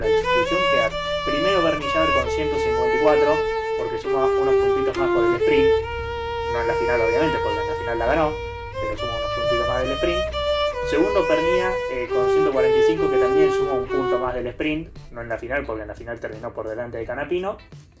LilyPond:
\new Staff \with { instrumentName = "violin" } { \time 4/4 \tempo 4 = 134 a'8 b'8 cis''4 d''2 | cis''4 a'2.~ | a'4 g'2 f'4 | a'4 ais'2.~ |
ais'2.~ ais'8 c''8 | d''2 dis''4 d''4 | b'2. g'4 | a'4 g'2 fis'4 | }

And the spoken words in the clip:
la exclusión, queda primero Bernie Javer con 154, porque suma unos puntitos más por el sprint. No en la final, obviamente, porque en la final la ganó, pero suma unos puntitos más del sprint. Segundo, Pernía eh, con 145, que también suma un punto más del sprint, no en la final, porque en la final terminó por delante de Canapino.